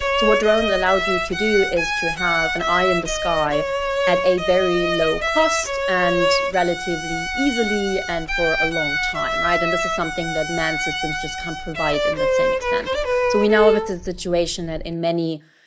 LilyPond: \new Staff \with { instrumentName = "violin" } { \time 4/4 \tempo 4 = 138 cis''4 dis''4 e''4 fis''4 | gis''4 fis''4 e''4 dis''4 | cis''2 dis''2 | e''4 cis''2 fis''4~ |
fis''2. g''4 | fis''4 e''2 fis''4~ | fis''2. e''8 d''8 | c''4 b'8 c''16 d''16 b'4 a'4 | }